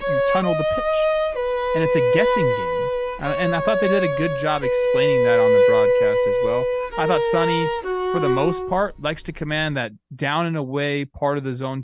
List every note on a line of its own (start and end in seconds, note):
0.00 0.43 C#5
0.43 1.35 D#5
1.35 3.19 B4
3.23 4.61 C#5
4.61 6.90 B4
6.90 7.83 A#4
7.83 8.75 F#4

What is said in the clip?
you tunnel the pitch, and it's a guessing game. Uh, and I thought they did a good job explaining that on the broadcast as well. I thought Sonny, for the most part, likes to command that down and away part of the zone